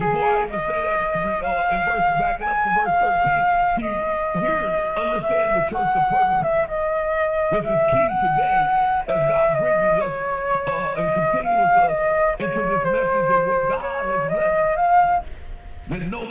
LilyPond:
\new Staff \with { instrumentName = "flute" } { \time 4/4 \tempo 4 = 126 gis'4 dis''2 f''4~ | f''4 gis''4 f''2 | dis''2. e''4 | fis''4. e''8 dis''2 |
e''4 fis''2 e''4 | dis''4 cis''2 dis''4 | f''4 dis''4 cis''4 c''4~ | c''4 cis''4 dis''4 f''4 | }